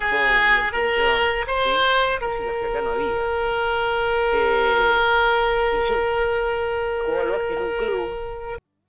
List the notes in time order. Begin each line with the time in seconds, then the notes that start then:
0.00 G#4
0.72 A#4
1.47 C5
2.21 A#4